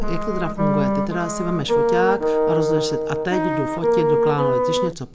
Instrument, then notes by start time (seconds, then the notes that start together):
bassoon
0.00 G#3
0.56 G3
1.08 G#3
1.68 A#3
2.18 D#3
3.30 D#4
3.81 A#3
4.35 B3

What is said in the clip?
jak to teda funguje? Ty teda si vemeš foťák a rozhodneš se, a teď jdu fotit do Klánovic, když něco,